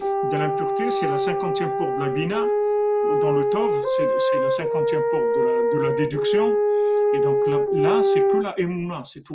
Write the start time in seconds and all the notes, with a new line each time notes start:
0.00 G4
2.30 G#4
3.83 C5
4.61 A#4
6.13 G#4
7.66 G4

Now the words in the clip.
de l'impureté, c'est la cinquantième porte de la bina, dans le Tov, c'est la cinquantième porte de la, de la déduction. Et donc là, c'est que la Emouna, c'est tout.